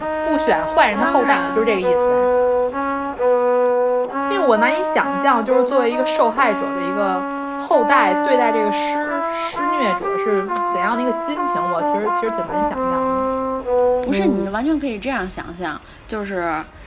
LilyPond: \new Staff \with { instrumentName = "trombone" } { \time 4/4 \tempo 4 = 132 dis'2 cis'2 | b2 cis'4 b4~ | b4 cis'4 dis'4 cis'4 | b8 cis'8 dis'4 cis'2~ |
cis'4 d'2. | e'4 f'4 g'4 f'4 | e'4 f'4 d'8 f'8 e'8 d'8 | c'2 b4 g4 | }